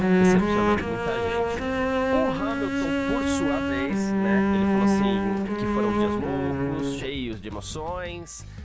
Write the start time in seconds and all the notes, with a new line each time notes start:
0.00 F#3
0.39 G#3
0.80 A#3
1.58 C4
2.35 C#4
3.89 G3
5.48 G#3
6.21 C#3